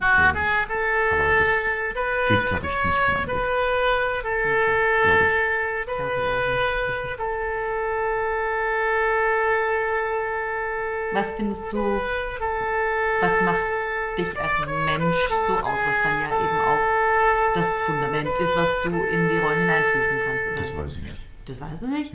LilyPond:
\new Staff \with { instrumentName = "oboe" } { \time 4/4 \tempo 4 = 92 fis'8 gis'8 a'2 b'4 | cis''4 b'4. a'4.~ | a'4 b'2 a'4~ | a'1~ |
a'2 b'4 a'4~ | a'2 d''8 cis''8 b'8 a'8 | gis'4 a'2. | b'4 a'2. | }